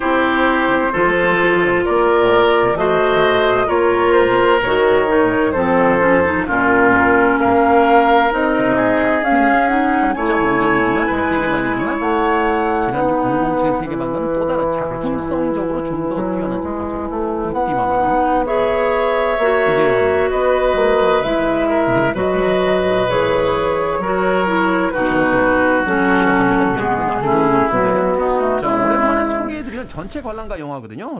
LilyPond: <<
  \new Staff \with { instrumentName = "flute" } { \time 4/4 \tempo 4 = 65 c''2 d''4 dis''4 | cis''8 c''8 cis''4 c''4 ais'4 | f''4 dis''4 f''8 fis''8 gis''4~ | gis''4 fis''2 gis''4~ |
gis''2. fis''4 | e''2 dis''4 e''4 | dis''4 cis''2 b'4 | a'4 gis'4 fis'4 e'4 | }
  \new Staff \with { instrumentName = "oboe" } { \time 4/4 g'4 a'4 ais'4 c''4 | ais'2 a'4 f'4 | ais'4. gis'4. cis''4 | b'8. cis''4~ cis''16 b'2~ |
b'1 | cis''2 b'4. ais'8 | b'2 ais'4 fis'4~ | fis'4. e'4 dis'8 e'4 | }
  \new Staff \with { instrumentName = "clarinet" } { \time 4/4 e'4 f'2 fis'4 | f'4 fis'8 dis'8 c'8 cis'16 dis'16 cis'4~ | cis'4 dis'4 cis'8 dis'8 e'4~ | e'2 dis'4 e'4~ |
e'2.~ e'8 dis'8 | gis'4 fis'2 e'4 | fis'4 gis'4 fis'8 e'8 dis'4 | cis'4 b8 cis'8 fis8 b16 a16 gis4 | }
  \new Staff \with { instrumentName = "bassoon" } { \time 4/4 c'4 f4 ais4 a4 | ais4 dis4 f4 ais,4 | ais4 c'4 cis'4 a4 | gis4 a4 b4 e4~ |
e4. fis8 gis8 a8 b4~ | b4 ais4 b8 ais8 gis4 | fis4 e4 fis4 b,4 | fis4 gis8 a8 b4 cis4 | }
>>